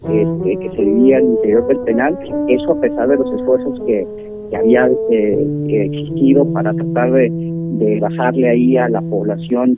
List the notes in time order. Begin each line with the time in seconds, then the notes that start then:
0.04 E3
0.38 F#3
0.78 G3
1.14 A3
1.50 B3
1.89 C#4
2.29 D4
3.06 B3
3.78 G#3
4.55 A3
5.32 D3
6.07 E3